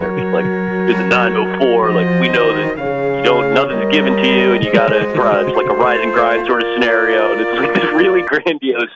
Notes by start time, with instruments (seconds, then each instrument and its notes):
0.00 cello F#3, horn F#4 A#4, trumpet C#5
1.82 cello F3, horn C5, trumpet D#5
2.31 cello D#3
2.76 cello C#3, horn G#4 C#5, trumpet F5
3.69 cello G3, horn A#4, trumpet D#5
4.61 cello G#3, horn G#4 C5
5.09 horn F#4
5.53 cello A3, trumpet C5
6.01 horn F4
6.45 cello A#3, horn A#4, trumpet D5